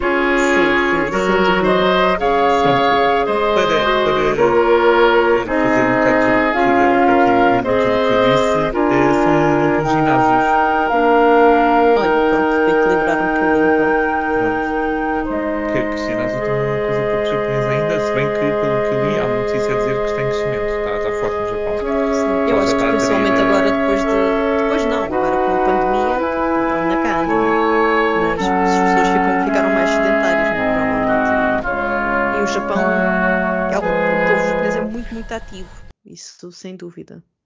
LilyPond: <<
  \new Staff \with { instrumentName = "flute" } { \time 4/4 \tempo 4 = 55 cis''4. dis''8 f''4 dis''4 | cis''4 dis''4 f''4 dis''4 | gis''4 g''4 f''4 g''4~ | g''2 dis''2~ |
dis''1 | e''2. fis''4 | gis''2 fis''4 e''4 | dis''4 cis''2 b'4 | }
  \new Staff \with { instrumentName = "oboe" } { \time 4/4 gis'4 ais'8 c''8 cis''4 c''4 | ais'4 gis'4. ais'8 c''4 | ais'1~ | ais'2 c''2~ |
c''1 | cis''2. b'4~ | b'4 cis''4 a'4 gis'4~ | gis'8 fis'8 f'4 fis'4 gis'4 | }
  \new Staff \with { instrumentName = "clarinet" } { \time 4/4 f'4 fis'4 gis'4. fis'8 | f'4 dis'4 f'4 gis'4 | f'4 dis'4 d'4 dis'4~ | dis'2. gis'4~ |
gis'1~ | gis'2 a'4 fis'4 | e'2 cis'2 | c'4 gis4 a4 gis4 | }
  \new Staff \with { instrumentName = "bassoon" } { \time 4/4 cis'4 fis4 cis4 gis4 | ais4 c'4 cis'4 c'4 | d'4 dis'4 ais4 dis4~ | dis2 gis2~ |
gis1 | cis'2. dis'4 | e'4 a4 fis4 gis4 | gis,4 cis4 fis4 f4 | }
>>